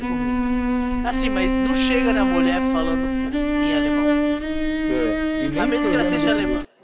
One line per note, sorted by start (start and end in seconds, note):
0.00 1.10 B3
1.10 3.32 C4
3.32 4.40 D4
4.40 5.52 D#4
5.53 6.64 D4